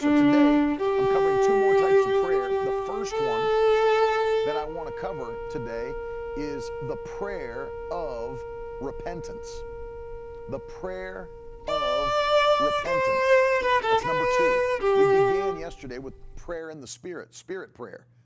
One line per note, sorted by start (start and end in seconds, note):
0.00 0.78 D4
0.78 3.10 G4
3.10 4.65 A4
4.65 11.66 A#4
11.67 12.84 D5
12.85 13.62 C5
13.62 13.81 B4
13.82 14.01 A4
14.02 14.80 B4
14.80 15.58 G4